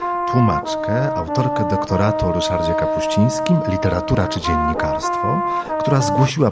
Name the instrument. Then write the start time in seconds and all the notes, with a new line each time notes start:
trombone
0.00 F4
0.63 D#4
1.26 D4
1.87 D#4
4.43 F4
4.76 D#4
5.01 F4
5.68 D#4
5.97 D4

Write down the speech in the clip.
tłumaczkę, autorkę doktoratu o Ryszardzie Kapuścińskim, literatura czy dziennikarstwo, która zgłosiła